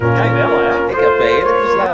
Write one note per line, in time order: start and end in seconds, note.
0.00 0.45 A#2
0.00 0.95 C#4
0.00 0.94 F4
0.00 0.91 A#4
0.48 0.95 A#3
0.91 1.42 A3
0.91 1.86 F4
0.91 1.39 C5
0.91 1.65 C5
1.42 1.86 A#3
1.42 1.86 C#5
1.65 1.86 A#4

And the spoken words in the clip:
Jij wel, hè? Ik heb heerlijk geslapen.